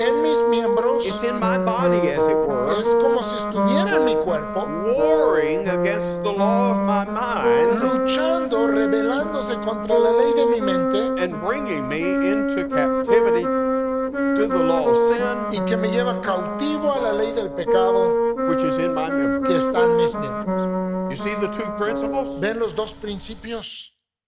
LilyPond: \new Staff \with { instrumentName = "bassoon" } { \time 4/4 \tempo 4 = 85 ais4. gis8 fis8 f8 dis8 gis8 | ais8 gis8 g8 dis8 gis4 dis4 | f4 g4 gis8 ais8 c'4 | cis'4 gis4 ais4 c'4 |
gis4 cis'4 c'8 ais8 c'4 | cis'8 c'8 ais8 gis8 fis4 gis4 | cis4 ais4 c'4 cis'8 c'8 | ais8 gis8 fis4 gis4 cis4 | }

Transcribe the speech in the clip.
en mis miembros, It's in my body, as it were, es como si estuviera en mi cuerpo, warring against the law of my mind luchando, rebelándose contra la ley de mi mente and bringing me into captivity to the law of sin, y que me lleva cautivo a la ley del pecado which is in my members. que está en mis miembros. You see the two principles? ¿Ven los dos principios?